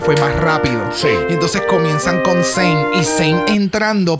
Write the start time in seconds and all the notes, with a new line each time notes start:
0.00 A#3 D4 F4 A#4
0.99 A3 C4 C5
1.53 A#3 G4 A#4 D5
2.02 C4 C5 D#5
2.52 D4 F4 A#4 F5
3.04 D#4 G5
3.31 D4 F4